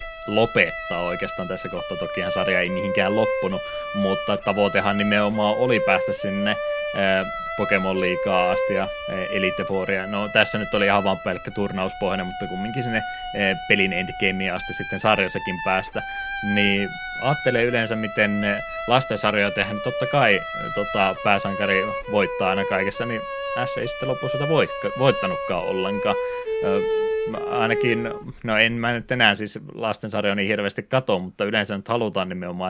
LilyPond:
\new Staff \with { instrumentName = "violin" } { \time 4/4 \tempo 4 = 68 e''2 d''4 c''4 | d''4 e''4 c''4 d''4 | e''4 c''4 d''4 e''4~ | e''4 fis''2.~ |
fis''8 g''8 a''4 g''4 fis''4 | e''2 d''4 e''4 | cis''4 b'4 cis''4 d''4 | cis''4 b'4 a'4 gis'4 | }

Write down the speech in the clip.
lopettaa oikeastaan tässä kohtaa. Tokihan sarja ei mihinkään loppunut, mutta tavoitehan nimenomaan oli päästä sinne Pokemon liikaa asti ja Elite Fouria. No tässä nyt oli ihan vaan pelkkä turnauspohjainen, mutta kumminkin sinne pelin endgameen asti sitten sarjassakin päästä. Niin ajattelee yleensä, miten lastensarjoja tehdään, niin totta kai tota, pääsankari voittaa aina kaikessa, niin S ei sitten lopussa voittanutkaan ollenkaan ainakin, no en mä nyt enää siis lastensarjoja niin hirveästi kato, mutta yleensä nyt halutaan nimenomaan,